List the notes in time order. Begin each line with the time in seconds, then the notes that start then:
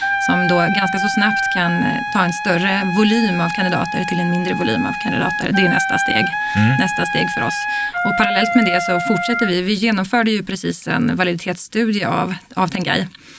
0.00 G5
1.61 G#5
5.52 G5
6.30 G#5
7.93 F5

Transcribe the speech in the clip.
Som då ganska så snabbt kan ta en större volym av kandidater till en mindre volym av kandidater. Det är nästa steg. Mm. Nästa steg för oss. Och parallellt med det så fortsätter vi. Vi genomförde ju precis en validitetsstudie av, av Tengai.